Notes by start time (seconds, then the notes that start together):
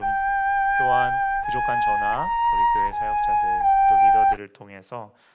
0.00 G5
1.42 G#5
2.16 A#5
2.90 G#5
3.62 G5